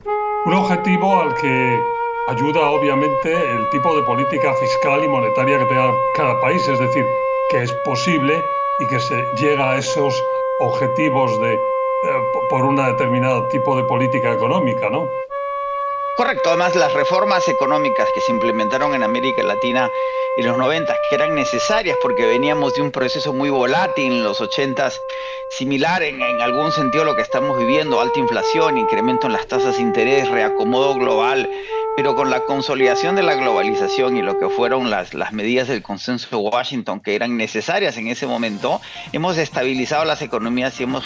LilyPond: \new Staff \with { instrumentName = "saxophone" } { \time 4/4 \tempo 4 = 55 gis'4 ais'4. c''8 cis''4 | c''2. cis''4~ | cis''4 c''2.~ | c''2 cis''4 c''4~ |
c''2. d''4 | b'4 c''2. | d''4 c''8 ais'8 a'4 g'4~ | g'4 a'4 g'2 | }